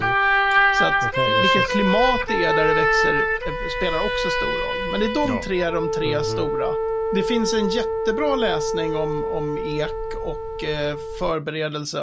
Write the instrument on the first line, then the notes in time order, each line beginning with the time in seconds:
oboe
0.00 G4
1.13 C5
1.68 B4
2.27 A4
3.41 B4
5.67 A4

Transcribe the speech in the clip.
mm. Så att Okej, vilket klimat det är där det växer eh, spelar också stor roll. Men det är de Ja. tre, de tre Mhm. stora. Det finns en jättebra läsning om, om ek och eh, förberedelse